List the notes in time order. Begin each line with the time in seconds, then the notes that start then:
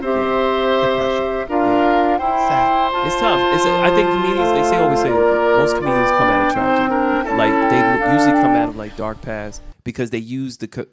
0.00 C4 G4 C5 E5
1.48 D4 F4 A#4 F5
2.17 E4 C5 G5
2.91 F4 A5
3.63 F3
4.36 A3 F5
5.07 A#3 A#4 D5
5.81 B3 D5 G5
6.19 D4
6.52 C4 D#4 C5
6.88 D4 A#4
7.23 C#4 E4 A4 A5
7.61 G5
7.96 D4 F5
8.32 G5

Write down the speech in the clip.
Yeah. Depression. Yeah. Sad. It's tough. It's. I think comedians. They say always say most comedians come out of tragedy. Yeah. Like they m- usually come out of like dark past because they use the co-